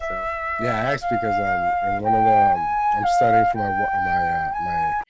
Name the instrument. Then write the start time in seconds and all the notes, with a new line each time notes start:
flute
0.00 E5
1.01 F5
2.04 G5
2.54 G#5
3.03 F5
3.54 G5
4.52 G#5